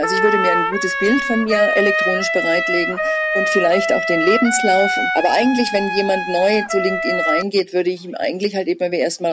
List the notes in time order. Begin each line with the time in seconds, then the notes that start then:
0.02 A4
0.72 C#5
1.49 D#5
2.19 E5
2.96 D#5
3.71 E5
4.44 F#5
5.19 G#5
6.68 E5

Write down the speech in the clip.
Also ich würde mir ein gutes Bild von mir elektronisch bereitlegen und vielleicht auch den Lebenslauf. Aber eigentlich, wenn jemand neu zu LinkedIn reingeht, würde ich ihm eigentlich halt eben erstmal